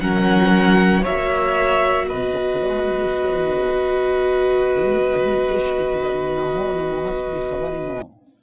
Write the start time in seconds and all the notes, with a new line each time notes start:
0.00 F#3 C#4 A#4 F#5
1.02 A#3 F#4 C#5 E5
2.08 B3 B4 D#5